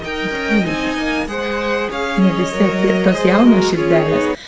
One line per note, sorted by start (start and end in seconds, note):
0.00 0.30 D#4
0.00 0.63 A#4
0.00 1.24 D#5
0.00 0.65 G5
0.30 0.61 C#4
0.63 0.97 C4
0.63 1.25 D#4
0.63 1.27 G#5
0.97 1.26 A#3
1.26 1.88 G#3
1.26 2.51 G#4
1.26 1.90 C5
1.26 1.89 F#5
1.90 2.53 C#4
1.90 3.13 C#5
1.90 2.20 F5
2.20 3.75 D#5
2.52 3.12 F#3
2.52 3.13 A#4
3.12 3.73 G#3
3.12 3.43 G#4
3.12 3.44 C5
3.43 3.74 F#4
3.43 3.75 A#4
3.73 4.04 C#4
3.73 4.05 F4
3.73 4.35 G#4
3.73 4.35 C#5
4.05 4.35 B3
4.05 4.35 D#4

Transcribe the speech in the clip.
Jie tikrai jautė. Ne visi tie, tos jaunos širdelės.